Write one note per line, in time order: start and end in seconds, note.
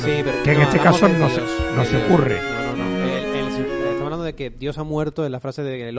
0.00 0.46 D4
0.00 0.93 F#4
0.00 0.23 A4
0.00 0.23 F#5
0.25 0.47 B4
0.25 0.46 G#5
0.46 0.92 D#4
0.46 0.71 C5
0.46 0.92 A5
0.71 1.38 B4
0.92 1.37 E4
0.92 1.82 E4
0.92 1.39 G#5
1.38 1.84 A#3
1.38 1.82 C#5
1.38 2.28 F#5
1.82 2.30 C4
1.82 2.28 D#4
1.82 2.73 G#4
2.28 2.75 C#4
2.28 2.99 C#4
2.28 2.73 F5
2.74 3.18 F#3
2.74 3.19 A#4
2.74 3.66 D#5
2.99 3.08 C4
3.08 3.19 A#3
3.18 3.63 G#3
3.18 3.67 C4
3.18 4.12 G#4
3.66 4.11 C#3
3.66 4.12 F4
3.66 4.12 C#5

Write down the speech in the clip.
no Sí, sé. pero Que en no, este caso no se- Dios, no de se ocurre. No, no, no. El- el- estamos hablando de que Dios ha muerto en la frase de que el